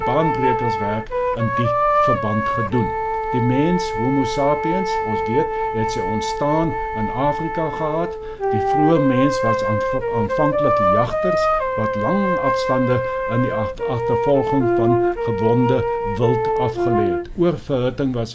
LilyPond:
\new Staff \with { instrumentName = "flute" } { \time 4/4 \tempo 4 = 111 a'2 b'8 cis''8 d''4 | cis''4 a'2.~ | a'1~ | a'2.~ a'8 g'8~ |
g'8 c''2 ais'8 c''8 d''8~ | d''8 dis''4 c''2~ c''8~ | c''4. ais'4 a'8 f'4 | ais'2 a'4 f'4 | }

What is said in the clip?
baanbrekerswerk in die verband gedoen. Die mens Homo sapiens, ons weet, het sy ontstaan in Afrika gehad. Die vroeë mens was aanvanklik jagters wat lang afstande in die agtervolging van gewonde wild afgelê het. Oorverhitting was